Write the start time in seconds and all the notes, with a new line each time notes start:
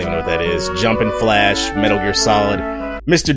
0.00 G3 B3 B4 E5
0.23 E3 D5
0.43 F#3 F#4 A#4 C#5
0.87 B3 B4 D5
1.28 C#4 E4 A4 E5
1.53 F#5
1.62 G5
1.72 D4 F#5
2.14 A3 C#4 E5
2.79 G#3 B4